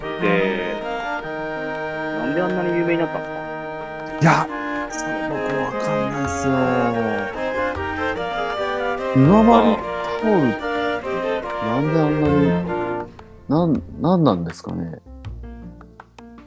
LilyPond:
<<
  \new Staff \with { instrumentName = "clarinet" } { \time 4/4 \tempo 4 = 147 dis''2 f''4 g''4~ | g''1~ | g''2. gis''4 | g''4 gis''4 dis''4 f''4~ |
f''4 g''4 gis''4 g''4 | f''4 g''8 f''8 dis''2 | d''4 g''4 f''4 dis''4 | d''4 c''2 ais'4 | }
  \new Staff \with { instrumentName = "violin" } { \time 4/4 ais'1~ | ais'1~ | ais'1~ | ais'4 gis'4 c''4 cis''4~ |
cis''2 c''4 ais'8 c''8 | d''2 c''2 | ais'2 d''4 g'8 a'8 | ais'2 a'4 f'4 | }
  \new Staff \with { instrumentName = "trombone" } { \time 4/4 g'8 f'8 dis'4. d'8 dis'4~ | dis'1~ | dis'2. f'4 | dis'2 gis'2~ |
gis'4 ais'4 dis'8 f'8 g'8 a'8 | ais'8 gis'8 g'2 f'4~ | f'4 dis'4 ais'4 c''4 | f'4 g'4 f'8 dis'8 d'4 | }
  \new Staff \with { instrumentName = "cello" } { \time 4/4 dis8 f8 g8 gis8 ais4 dis4~ | dis1~ | dis2 dis'4 d'4 | dis'4 c'4 gis4 cis'4 |
c'4 ais4 c'8 d'8 dis'4 | ais4 b4 c'8 ais8 a4 | ais4 dis'4 d'4 c'4 | ais4 dis4 f4 ais,4 | }
>>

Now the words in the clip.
て、なんであんなに有名になったんですか？いやそれ僕もわかんないですよ。今治タオルなんであんなになんなんなんですかね？